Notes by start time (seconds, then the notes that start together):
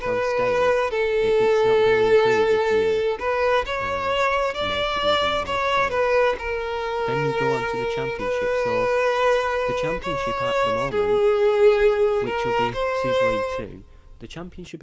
0.00 B4
0.90 A4
3.19 B4
3.65 C#5
4.54 D5
5.46 C#5
5.90 B4
6.38 A#4
8.18 B4
10.02 C#5
10.91 G#4
12.26 A#4
12.73 C5